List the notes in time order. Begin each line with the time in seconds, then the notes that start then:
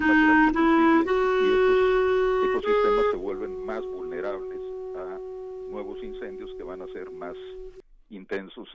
0.00 D#4
0.53 E4
1.04 F#4
2.63 G#4
3.14 F#4